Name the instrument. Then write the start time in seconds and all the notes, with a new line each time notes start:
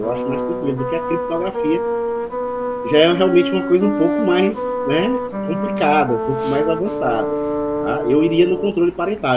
bassoon
0.01 B2
0.76 B3
1.53 A#3
2.29 B3
3.03 C#4
3.79 D4
4.54 B3
5.31 G3
6.05 A3
6.83 D3